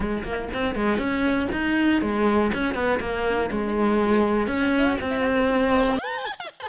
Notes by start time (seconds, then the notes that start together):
0.00 G#3
0.23 A#3
0.53 C4
0.75 G#3
0.98 C#4
1.52 D#4
2.01 G#3
2.53 C#4
2.74 B3
3.00 A#3
3.50 G#3
4.47 C#4
5.01 C4